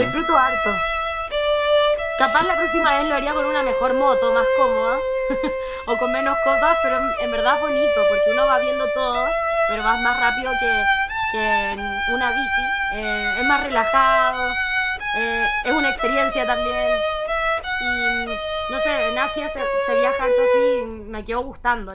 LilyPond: \new Staff \with { instrumentName = "violin" } { \time 4/4 \tempo 4 = 92 e''2 d''4 e''4~ | e''4 c''2.~ | c''4 e''2 d''4~ | d''2 e''4 fis''4 |
g''4 a''4 g''2 | fis''4 e''4 fis''4 gis''4 | fis''8 e''8 dis''4. e''8 fis''4 | dis''2 cis''4 b'4 | }